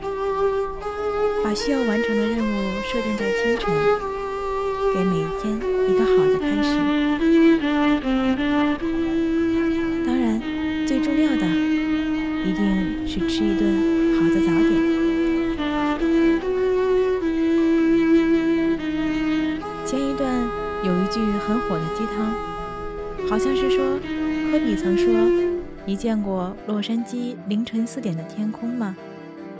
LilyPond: \new Staff \with { instrumentName = "viola" } { \time 4/4 \tempo 4 = 75 g'4 gis'4 ais'4 c''4 | ais'8 gis'8 g'2 fis'4 | d'4 e'8 d'8 c'8 d'8 e'4~ | e'4 dis'2.~ |
dis'8 e'2. d'8 | e'8 fis'4 e'2 dis'8~ | dis'8 gis'2.~ gis'8~ | gis'4 fis'4 dis'4 f'4 | }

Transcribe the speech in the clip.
把需要完成的任务设定在清晨，给每一天一个好的开始。当然，最重要的一定是吃一顿好的早点。前一段有一句很火的鸡汤，好像是说。科比曾说：“你见过洛杉矶凌晨四点的天空吗？”